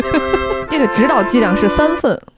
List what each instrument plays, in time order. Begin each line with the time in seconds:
0.00 bassoon C4, clarinet G4, oboe C5, flute E5
0.66 bassoon F4, clarinet F4, oboe A4, flute C5
1.00 bassoon E4
1.33 bassoon D4, oboe B4, flute D5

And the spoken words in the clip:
这个指导剂量是三份。